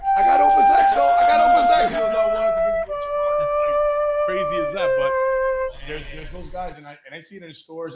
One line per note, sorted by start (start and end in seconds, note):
0.00 0.94 G5
0.94 1.89 F5
1.90 2.86 E5
2.87 4.77 D5
4.77 5.73 C5